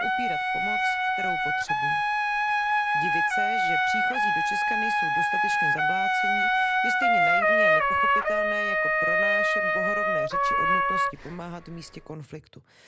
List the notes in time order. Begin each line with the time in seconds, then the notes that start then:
0.00 F#5
1.67 G#5
3.30 F#5
4.13 G#5
5.78 F#5
7.01 F5
7.41 D#5
7.80 C#5
8.24 D#5
10.31 C#5